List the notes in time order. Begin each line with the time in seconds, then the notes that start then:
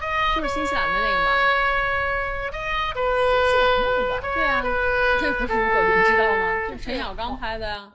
0.00 D#5
0.42 C#5
2.52 D#5
2.95 B4
4.22 C#5
4.63 B4
5.48 A4